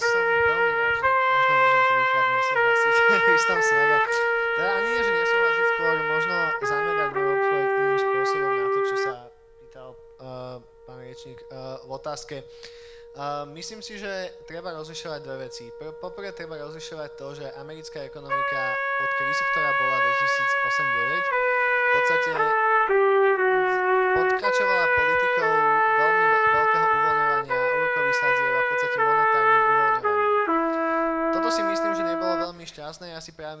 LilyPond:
\new Staff \with { instrumentName = "trumpet" } { \time 4/4 \tempo 4 = 59 ais'4 c''4. ais'4 a'8 | ais'2~ ais'8 gis'8 g'4~ | g'4 ais'2.~ | ais'1~ |
ais'2 cis''2~ | cis''4 b'4 a'8 g'8 fis'4 | b'4 a'2 b'4~ | b'8 a'4 gis'8 e'2 | }